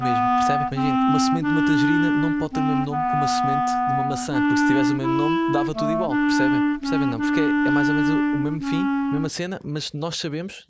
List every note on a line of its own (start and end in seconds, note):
0.00 0.71 B3
0.74 1.40 C4
1.40 2.47 D4
2.51 2.86 C4
2.89 4.29 B3
4.29 4.99 D4
4.99 5.71 E4
5.72 6.07 A3
6.07 6.79 D4
6.79 7.15 C#4
7.16 8.57 D4
8.57 9.29 C#4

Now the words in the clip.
mesmo? Percebem? Imagina, uma semente de uma tangerina não pode ter o mesmo nome que uma semente de uma maçã, porque se tivesse o mesmo nome, dava tudo igual, percebem? Percebem? Não, porque é, é mais ou menos o mesmo fim, mesma cena, mas nós sabemos,